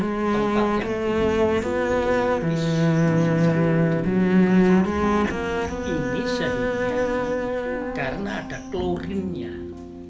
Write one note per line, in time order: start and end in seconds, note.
0.00 0.81 G#3
0.82 1.62 A3
1.62 2.41 B3
2.41 4.04 E3
4.05 4.85 F#3
4.85 5.25 G#3
5.30 5.69 A#3
5.69 8.12 B3